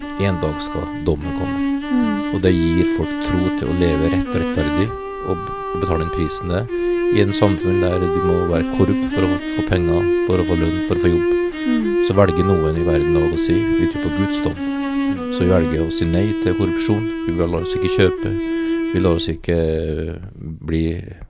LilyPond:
\new Staff \with { instrumentName = "viola" } { \time 4/4 \tempo 4 = 99 d'2 cis'4 d'4 | e'4 d'4 cis'4 b8 d'8 | g'2. f'4 | dis'8 f'8 g'4 c'4 d'8 dis'8 |
f'4 dis'4 f'4 dis'8 f'8 | g'4 f'4 e'4 d'4 | cis'4 b4 e'2~ | e'4 fis'4 e'2 | }